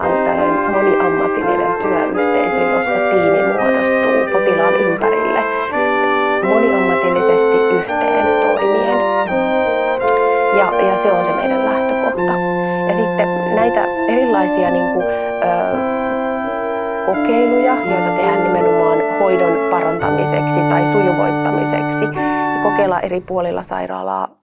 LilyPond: <<
  \new Staff \with { instrumentName = "trumpet" } { \time 4/4 \tempo 4 = 84 c''2. f''4~ | f''4 dis''4 d''4 c''4 | d''4 e''4 fis''4 g''4 | ais''4 g''4 f''4 g''4~ |
g''4 a''2.~ | a''4 g''2. | f''2 e''2 | fis''2. a''4 | }
  \new Staff \with { instrumentName = "horn" } { \time 4/4 g'2 a'4 b'8 c''8 | d''4 c''4 b'4 a'4 | g'2 a'4 ais'8 c''8 | d''4 c''2 d''4 |
c''1 | d''2 c''4 ais'4 | a'1~ | a'1 | }
  \new Staff \with { instrumentName = "trombone" } { \time 4/4 dis'8 f'8 g'4 f'8 g'8 gis'4 | g'2. e'4 | d'4 c'2 d'4 | g'8 f'8 dis'4 f'2 |
e'4 f'2.~ | f'2 e'2~ | e'4 d'2 cis'4 | d'2. fis'4 | }
  \new Staff \with { instrumentName = "tuba" } { \time 4/4 c'8 d'8 dis'4 f'8 dis'8 d'8 c'8 | b8 g8 c'4 g4 a4 | b4 c'4 a4 ais8 a8 | g4 c'8 ais8 a4 ais4 |
c'4 f2 f'8 e'8 | d'8 c'8 ais4 c'4 cis'4 | d'4 f8 g8 a2 | d2. d'4 | }
>>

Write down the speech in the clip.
on moniammatillinen työyhteisö, jossa tiimi muodostuu potilaan ympärille moniammatillisesti yhteen toimien. Mm. Ja, ja se on se meidän lähtökohta. Ja sitten näitä erilaisia niin kuin, ö, kokeiluja, joita tehdään nimenomaan hoidon parantamiseksi tai sujuvoittamiseksi. Kokeillaan eri puolilla sairaalaa